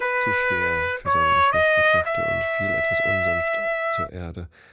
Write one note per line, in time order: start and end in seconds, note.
0.00 1.01 B4
1.05 1.52 C#5
1.52 2.03 D#5
2.05 4.09 E5